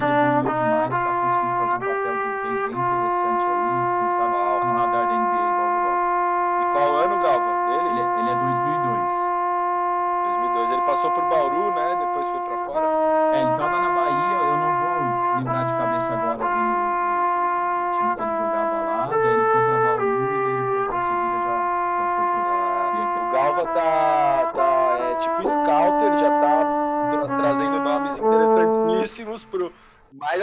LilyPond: \new Staff \with { instrumentName = "trombone" } { \time 4/4 \tempo 4 = 66 d'8 dis'8 f'4 g'4 f'4~ | f'1~ | f'1~ | f'2 dis'4 f'4~ |
f'4 e'4 f'2 | e'4 a'4 g'4 f'4~ | f'2 e'4 f'8 e'8 | d'2 cis'4 a4 | }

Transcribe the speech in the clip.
ele evoluiu demais e está conseguindo fazer um papel de um 3 bem interessante aí, quem sabe tá no radar da NBA logo logo. E qual ano, Galva, dele? Ele, ele é 2002. 2002. Ele passou por Bauru, né? Depois foi para fora? É, ele estava na Bahia, eu não vou lembrar de cabeça agora o, o, o, time que ele jogava lá, daí ele foi para Bauru e daí depois em seguida já, já foi para. Ah, o Galva tá, tá é, tipo scouter, já tá tra trazendo nomes interessantíssimos pro. Mas